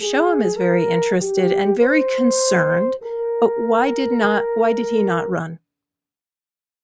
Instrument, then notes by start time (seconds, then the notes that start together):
horn
0.00 G#4
0.56 A#4
1.19 G4
1.80 C5
3.02 A#4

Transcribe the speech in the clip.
show him as very interested and very concerned. Uh, why did not? Why did he not run?